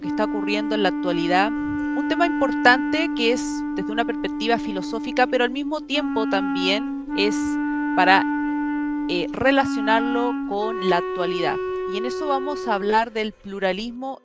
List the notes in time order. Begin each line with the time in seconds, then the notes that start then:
0.00 D4
5.88 C#4
7.05 D4
9.37 C#4
10.57 F#4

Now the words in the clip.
que está ocurriendo en la actualidad, un tema importante que es desde una perspectiva filosófica, pero al mismo tiempo también es para eh, relacionarlo con la actualidad. Y en eso vamos a hablar del pluralismo